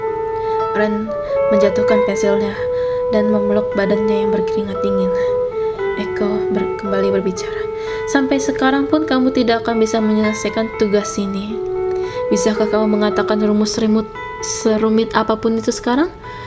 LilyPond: \new Staff \with { instrumentName = "horn" } { \time 4/4 \tempo 4 = 141 a'2~ a'8 d''8 cis''4 | b'4 a'4 b'2~ | b'4 a'2 b'4~ | b'4 a'8 g'8 fis'2 |
b'4 a'2.~ | a'1~ | a'2. fis'4~ | fis'8 b'4 ais'8 fis'2 | }